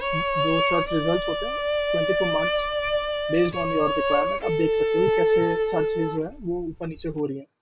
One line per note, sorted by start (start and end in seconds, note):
0.00 0.87 C#5
0.87 3.51 D5
3.52 4.40 C#5
4.42 6.18 A4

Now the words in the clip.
जो सर्च रिजल्ट्स होते हैं twenty four months based on your requirement आप देख सकते हो कैसे सर्चेज जो है, वो ऊपर नीचे हो रही है।